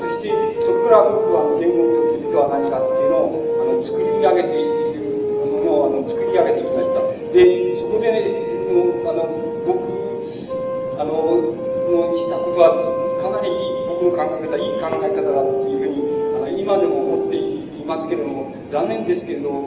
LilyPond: \new Staff \with { instrumentName = "horn" } { \time 4/4 \tempo 4 = 109 ais'8 a'8 ais'4 a'4 ais'4 | a'8 ais'8 c''4 ais'4 a'4 | ais'4 gis'2 ais'4 | c''4 ais'2.~ |
ais'2. c''4 | ais'4 c''2.~ | c''2~ c''16 b'16 c''8 g'4~ | g'4 a'4 g'2 | }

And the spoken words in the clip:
そして、そこから僕は言語というとは何かっていうのを、あの、作り上げているものを、あの、作り上げていきました。で、そこで、ね、あの、僕、あの、のしたことは、かなり僕の考え方、いい考え方だっていうふうに、あの、今でも思っていますけれども、残念ですけれど、